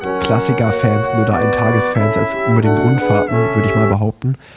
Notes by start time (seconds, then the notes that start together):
0.00 F#3 C#4 A#4 F#5
0.63 A#3 F#4 C#5
1.30 B3 B4 D5
1.95 C#4 E4 A4 E5
2.30 G4
2.61 A3 D4 F#4 F#5
2.98 B3 G#4
3.27 A3 C#4 A4 E5
3.63 G4